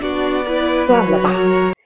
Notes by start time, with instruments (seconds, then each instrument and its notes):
0.00 cello B3, viola D4, violin F#4 D5
0.45 viola E4, violin B4
0.87 cello F#3, viola F#4, violin C#5
1.31 violin A#4